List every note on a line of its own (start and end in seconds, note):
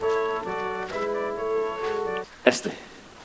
0.00 0.43 A3
0.00 0.46 E4
0.00 0.90 A4
0.00 0.45 C#5
0.45 0.90 F#3
0.45 0.90 F#4
0.45 0.90 D5
0.90 1.38 G#3
0.90 1.80 E4
0.90 1.35 B4
0.90 1.13 E5
1.13 1.36 D5
1.36 1.83 A3
1.36 2.24 A4
1.36 2.03 C#5
1.80 2.05 G#3
1.80 2.24 F#4
2.05 2.24 F#3
2.05 2.24 D5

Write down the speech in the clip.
Esther,